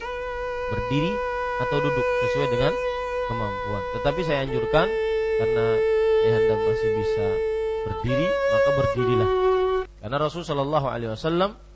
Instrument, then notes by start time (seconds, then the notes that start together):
violin
0.00 B4
4.47 A4
8.07 C#5
8.96 F#4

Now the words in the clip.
Berdiri atau duduk sesuai dengan kemampuan. Tetapi saya anjurkan karena ayahanda masih bisa berdiri, maka berdirilah. Karena Rasul Shallallahu Alaihi Wasallam